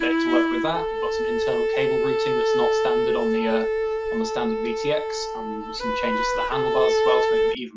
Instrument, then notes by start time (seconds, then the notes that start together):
violin
0.00 E4
0.73 A4
5.79 B4
6.51 A4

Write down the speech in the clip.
bit to work with that. We've got some internal cable routing that's not standard on the uh, on the standard VTX, and some changes to the handlebars as well to make them even